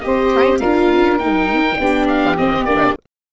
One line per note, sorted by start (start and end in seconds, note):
0.00 0.63 C4
0.00 0.60 G4
0.00 0.59 C5
0.00 0.59 D#5
0.59 1.19 D4
0.59 1.19 F4
0.59 1.76 A#4
0.59 1.18 F5
1.18 1.78 D#4
1.18 2.06 G5
1.78 2.37 B3
1.78 2.37 D4
1.78 2.96 G4
2.07 2.36 F5
2.37 2.66 C4
2.37 2.65 C4
2.37 2.64 D#5
2.64 2.94 A#3
2.64 2.96 D4
2.64 2.94 D5